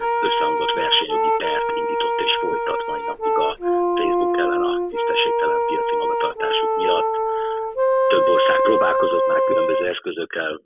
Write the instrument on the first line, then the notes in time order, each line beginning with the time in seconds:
saxophone
0.00 A#4
1.07 A4
1.40 A#4
3.18 A4
3.57 F4
4.92 A#4
6.34 A4
7.75 C5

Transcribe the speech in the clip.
összehangolt versenyjogi pert indított és folytat mai napig a Facebook ellen a tisztességtelen piaci magatartásuk miatt. Több ország próbálkozott már különböző eszközökkel,